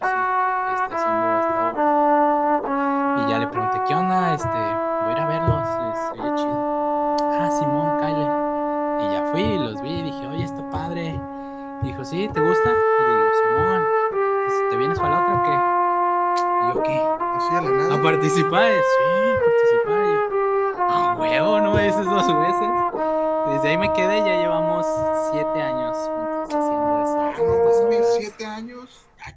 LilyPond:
\new Staff \with { instrumentName = "trombone" } { \time 4/4 \tempo 4 = 68 fis'4 e'4 d'4 cis'4 | fis'4 e'2 d'4~ | d'2. cis'4~ | cis'2 a'2 |
g'4 f'2 dis'8 f'8 | g'4 c''4 ais'8 gis'8 g'8 f'8 | dis'4 f'4 dis'2~ | dis'2 d'4 ais4 | }